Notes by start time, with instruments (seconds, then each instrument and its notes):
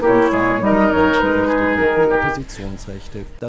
0.00 bassoon A#3, clarinet E4, oboe G4
0.06 flute C#5
0.31 bassoon G#3, oboe G#4
0.60 bassoon G3, clarinet D#4, oboe A#4, flute D#5
0.92 bassoon D#3, flute C#5
1.19 bassoon G#3, flute B4
1.47 oboe G#4
1.76 bassoon D#3, flute A#4
2.09 oboe G4